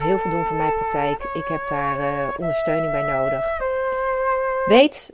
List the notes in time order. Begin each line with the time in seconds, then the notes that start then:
0.00 A4
1.19 C#5
2.40 E5
3.59 C5